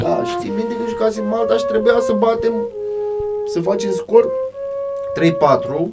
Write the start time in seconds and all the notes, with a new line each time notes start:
0.01 F4
0.46 A#4
1.14 C5
1.36 C#5
1.79 C5
2.27 A#4
2.70 G#4
3.61 A#4
4.08 C5
4.51 C#5